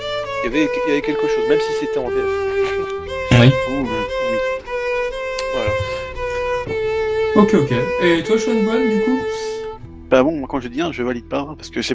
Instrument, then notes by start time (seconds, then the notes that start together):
violin
0.00 D5
0.24 C#5
0.51 B4
1.01 A4
2.04 G4
3.06 C5
3.85 B4
4.08 C5
4.65 B4
5.10 C5
6.15 B4
6.66 A4
7.68 B4
8.24 A4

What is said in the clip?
Il y avait, il y avait quelque chose, même si c'était en VF. Oui. Ouh, euh, oui. Voilà. Ok, ok. Et toi, Sean Guan, du coup? Bah bon, moi, quand je dis un, je valide pas, hein, parce que je sais